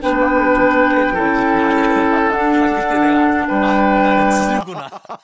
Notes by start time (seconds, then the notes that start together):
0.00 B3 D4 B4 G5
1.13 C#4 E4 A4
2.31 D4 F#5
3.47 G3 B4 G5